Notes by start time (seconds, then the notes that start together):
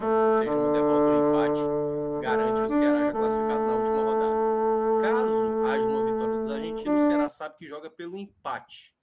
0.00 A3
0.44 D3
2.24 A3
2.68 D4
3.12 A3
6.84 D4